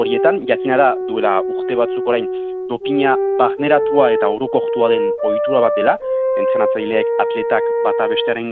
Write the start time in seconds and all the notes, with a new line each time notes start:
0.00 G4
0.40 F#4
2.80 G4
3.57 A4
4.43 A#4
5.18 D5
6.00 C5
6.78 A#4